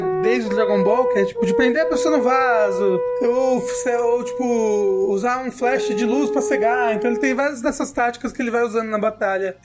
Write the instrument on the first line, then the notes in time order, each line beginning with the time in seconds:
horn
0.00 F#4
0.45 B4
1.35 A#4
1.79 B4
5.59 G#4